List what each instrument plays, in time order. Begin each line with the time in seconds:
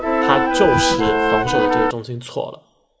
0.00 bassoon C4, clarinet E4, oboe A4, flute E5
0.22 flute F#5
0.45 bassoon B3, oboe B4, flute G5
0.96 bassoon A3, oboe C5, flute F#5
1.44 bassoon B3, clarinet D#4, oboe B4
1.69 oboe A4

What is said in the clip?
他就是防守的这个重心错了。